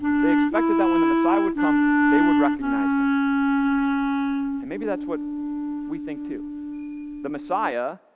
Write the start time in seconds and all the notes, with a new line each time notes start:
0.00 D4
0.51 E4
1.54 D4
2.58 C#4
4.64 D4